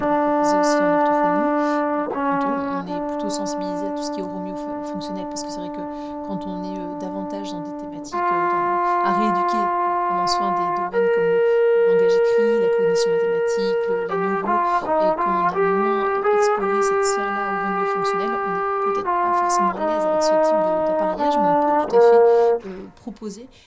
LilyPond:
\new Staff \with { instrumentName = "trombone" } { \time 4/4 \tempo 4 = 85 d'2. cis'4 | d'1~ | d'2.~ d'8 f'8~ | f'2.~ f'8 ais'8~ |
ais'1 | g'8 f'8 dis'8 f'8 g'4 gis'8 g'8~ | g'2. f'4 | dis'2 d'4 ais4 | }